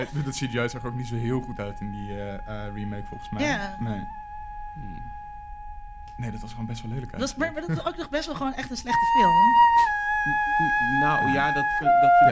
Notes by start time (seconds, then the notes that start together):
0.00 G#5
8.88 A#5
9.85 G#5
11.83 F5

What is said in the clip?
dat CGI zag er ook niet zo heel goed uit in die eh, eh, remake volgens mij. Ja. Nee. Hmm. nee, dat was gewoon best wel lelijk Dat is, maar, maar dat is ook nog best wel gewoon echt een slechte film. Nou ja, dat vind, dat vind ik Ja.